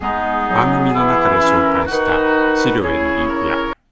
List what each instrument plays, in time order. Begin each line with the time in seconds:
0.00 bassoon G#3, clarinet B3, oboe D#4, flute G#4
0.48 bassoon F#3
0.93 bassoon E3, oboe E4
1.38 clarinet C#4
1.63 flute A#4
1.85 bassoon D#3, clarinet D#4, oboe F#4, flute B4
2.78 bassoon C#3, clarinet E4, oboe G#4, flute C#5
3.28 oboe A#4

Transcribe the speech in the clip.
番組の中で紹介した資料へのリンクや